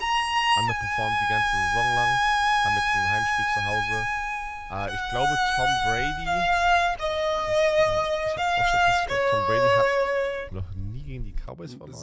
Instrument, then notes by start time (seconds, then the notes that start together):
violin
0.00 A#5
0.68 G#5
4.87 F#5
6.25 F5
6.99 D#5
8.37 F5
9.08 C#5